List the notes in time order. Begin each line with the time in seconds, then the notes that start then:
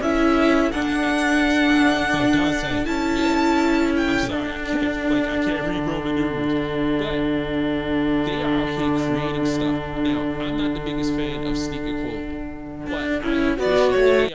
0.00 C#4 E4 A4 E5
0.71 D4 F#5
2.85 C#4 E4 A5
3.97 G5
4.28 D4 F#5
5.76 D3
12.86 D4
13.23 C#4 E4
13.57 B3 F#4 D5
13.91 A3 C#5